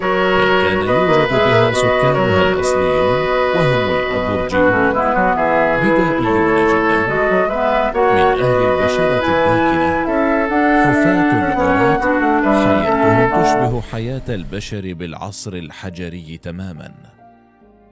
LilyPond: <<
  \new Staff \with { instrumentName = "flute" } { \time 4/4 \tempo 4 = 140 cis''2 dis''4 e''4 | dis''4 cis''4 dis''2~ | dis''2~ dis''8 b'4.~ | b'8 e''4 b'4 cis''4.~ |
cis''8 dis''4 e''4 fis''4 dis''8~ | dis''4. gis''2 e''8~ | e''8 fis''4 e''8 fis''2~ | fis''4 e''2 fis''4 | }
  \new Staff \with { instrumentName = "oboe" } { \time 4/4 ais'2 b'2~ | b'4 ais'4 b'2~ | b'2~ b'8 fis'4 e'8 | fis'8 gis'2 a'4.~ |
a'4. b'4 cis''4 b'8~ | b'2.~ b'8 a'8~ | a'2. cis''4 | fis'4 b'4 a'2 | }
  \new Staff \with { instrumentName = "clarinet" } { \time 4/4 fis'2. gis'4 | fis'1~ | fis'2~ fis'8 d'8 cis'8 b8~ | b4. e'2~ e'8~ |
e'8 fis'4 b4 fis'4.~ | fis'4. e'2~ e'8~ | e'8 d'2~ d'8 cis'4 | d'2 cis'4 a4 | }
  \new Staff \with { instrumentName = "bassoon" } { \time 4/4 fis2 b8 ais8 gis8 ais8 | b4 fis4 b2~ | b4. b,4 b8 a8 gis8 | fis8 e2 a4.~ |
a8 gis8 fis8 gis4 ais4 b8~ | b8 b,4 e2 cis'8~ | cis'8 d'2 cis'8 b8 ais8 | b8 a8 g4 a4 d4 | }
>>